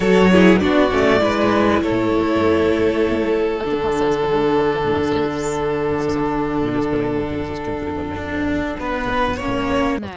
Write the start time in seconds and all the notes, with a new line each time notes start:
0.00 F#3 F#4 A4 C#5
0.31 E4 G#4
0.59 B3 D4 F#4 D5
0.91 A3 C#4
1.18 G#3 E4 B4
1.82 A3 A4 C#5
3.63 D3 D4 F#5
8.15 D4
8.79 B3 B4
9.36 A#3 C#4 C#5